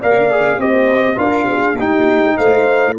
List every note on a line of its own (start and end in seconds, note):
0.00 0.58 A#3
0.00 0.30 A#4
0.00 0.59 D5
0.00 0.60 F5
0.30 0.59 G#4
0.58 1.17 C4
0.58 1.15 G4
0.58 1.17 C5
0.58 1.18 D#5
1.15 1.75 D4
1.15 1.74 F4
1.15 1.46 A#4
1.15 1.77 F5
1.47 1.76 G#4
1.76 2.37 D#4
1.76 2.92 D#4
1.76 2.35 G4
1.76 2.37 G5
2.36 2.92 A3
2.36 2.92 C5
2.36 2.92 F5